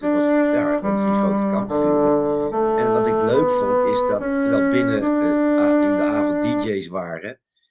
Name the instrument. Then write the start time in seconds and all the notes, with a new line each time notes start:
bassoon
0.01 D4
0.82 G3
1.68 D3
2.51 A3
3.31 B3
4.19 C#4
5.00 D4